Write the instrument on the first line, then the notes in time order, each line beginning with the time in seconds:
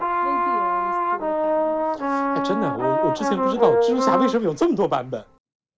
trombone
0.00 F4
1.20 D#4
1.98 C#4
2.80 D#4
3.19 C#4
3.35 C4
3.58 A#3
3.95 C4